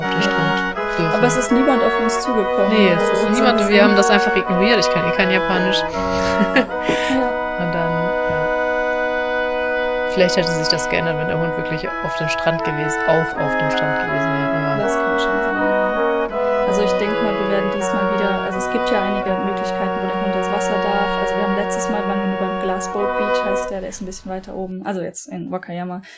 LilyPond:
<<
  \new Staff \with { instrumentName = "clarinet" } { \time 4/4 \tempo 4 = 81 fis''4 e''2 dis''4~ | dis''8 e''8 fis''4 dis''4 gis''4 | e''4 fis''2.~ | fis''1 |
gis''4 fis''4 gis''8 fis''8 e''4~ | e''4 dis''4 e''8 dis''8 cis''4~ | cis''4 dis''4 cis''2~ | cis''2. dis''4 | }
  \new Staff \with { instrumentName = "oboe" } { \time 4/4 ais'4 b'4 cis''4 b'4~ | b'4 cis''4 b'2 | ais'4 b'2.~ | b'1~ |
b'4 a'4 gis'2 | fis'2 b'2 | ais'4 b'4 ais'2~ | ais'2. b'4 | }
  \new Staff \with { instrumentName = "trombone" } { \time 4/4 cis'4 gis'4 fis'2 | gis'4 fis'2 e'8 dis'8 | cis'4 dis'2.~ | dis'1 |
e'2 dis'4 e'4 | cis'4 dis'8 cis'8 b4 gis'4 | fis'1~ | fis'1 | }
  \new Staff \with { instrumentName = "bassoon" } { \time 4/4 fis4 gis4 ais4 b4 | ais8 gis8 ais4 b4 e4 | fis4 b2.~ | b1 |
e'2 c'4 cis'4 | ais4 b8 ais8 gis8 fis8 e4 | fis4 b,4 fis2~ | fis2. b4 | }
>>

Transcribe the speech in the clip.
auf den Ja. Strand dürfen. Aber es ist niemand auf uns zugekommen. nee, es also, ist so niemand. gesehen. wir haben das einfach ignoriert. Ich kann eh kein Japanisch. Ja. Und dann, ja. Vielleicht hätte sich das geändert, wenn der Hund wirklich auf dem Strand gewesen, auf auf dem Strand gewesen wäre. Aber Das kann schon sein, ja. Also ich denke mal, wir werden diesmal wieder, also es gibt ja einige Möglichkeiten, wo der Hund ins Wasser darf. Also wir haben letztes Mal waren wir nur beim Glassboat Beach, heißt der, der ist ein bisschen weiter oben, also jetzt in Wakayama.